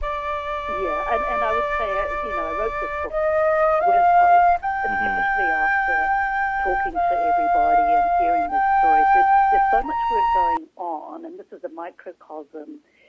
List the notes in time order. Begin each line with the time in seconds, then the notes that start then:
0.01 D5
3.09 D#5
3.80 F5
4.61 G5
6.94 F5
8.47 G5
9.83 A#5